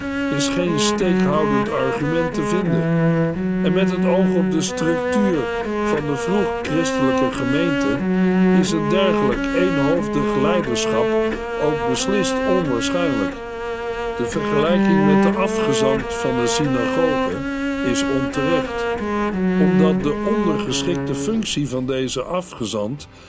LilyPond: \new Staff \with { instrumentName = "cello" } { \time 4/4 \tempo 4 = 90 cis'4 gis8 fis8 gis8 ais8 b8 gis8 | e4 fis2 b4 | ais8 gis8 ais4 c'4 cis'4 | fis4 gis4 cis'4 gis4 |
a4 ais4 c'4 cis'4 | ais4. gis8 g4 a4 | ais4 c'4 cis'4. c'8 | ais8 gis8 fis4 gis4 cis4 | }